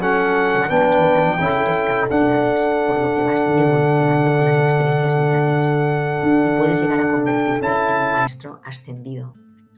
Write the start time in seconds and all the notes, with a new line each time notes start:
0.00 F#3 C#4 A4 F#5
0.67 B3 D4 B4 G5
1.39 C#4 E4 A4
2.08 D4 F#5
3.46 D3
6.22 D4
7.25 G5
7.59 C#4 E4 A5